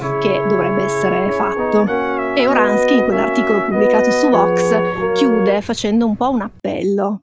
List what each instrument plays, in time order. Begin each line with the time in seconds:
0.00 tuba C#3, trombone E4, horn G#4, trumpet C#5
1.26 tuba C#4
1.56 tuba B3, trombone D#4
1.86 tuba A#3, trombone C#4, horn F#4, trumpet F#5
2.18 trumpet E5
2.47 tuba B3, trombone B3, trumpet D#5
3.08 tuba A#3, trombone C#4, trumpet E5
3.71 trombone B3, tuba B3, trumpet D#5
4.31 tuba F3, horn G#4, trumpet C#5
4.96 tuba F#3, trombone A#3, horn F#4